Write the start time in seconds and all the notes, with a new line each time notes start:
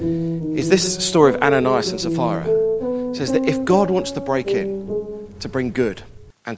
0.00 E3
0.40 D#3
0.60 E3
0.81 F#3
1.23 B3
1.42 A3
1.60 G#3
1.84 F#3
2.02 E3
2.44 A3
2.80 B3
3.26 C4
3.69 C#4
4.45 G3
4.88 G#3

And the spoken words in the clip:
is this story of Ananias and Sapphira. It says that if God wants to break in to bring good and